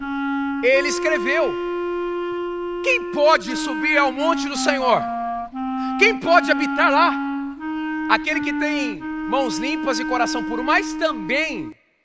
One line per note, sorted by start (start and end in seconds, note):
0.00 0.68 C#4
0.72 3.44 F4
3.44 4.13 D#4
4.13 4.48 C#4
4.50 4.78 C4
4.78 5.47 A#3
5.52 6.21 C4
6.21 7.56 C#4
7.56 8.25 D#4
8.28 8.97 D4
8.97 11.72 D#4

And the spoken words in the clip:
ele escreveu: Quem pode subir ao monte do Senhor? Quem pode habitar lá? Aquele que tem mãos limpas e coração puro, mas também